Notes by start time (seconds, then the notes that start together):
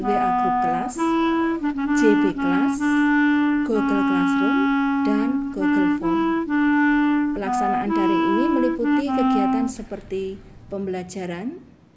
0.00 B3
0.95 E4
1.59 D4
1.74 C#4
1.85 D4
2.34 C#4
2.77 D4
3.70 C#4
5.56 D4
5.99 E4
6.46 D4
7.43 B3
7.86 E4
8.79 D4
9.03 C4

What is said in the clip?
WA Group Kelas, JB Kelas, Google Classroom, dan Google Form. Pelaksanaan daring ini meliputi kegiatan seperti pembelajaran,